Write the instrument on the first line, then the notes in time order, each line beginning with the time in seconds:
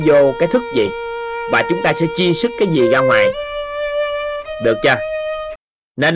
violin
0.00 A#4
2.78 C5
3.33 D5
4.44 D#5